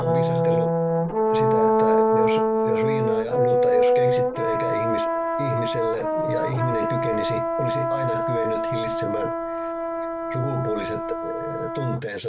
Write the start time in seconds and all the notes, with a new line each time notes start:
0.00 E3
1.11 A3
3.27 B3
4.33 E4
5.98 D#4
6.55 E4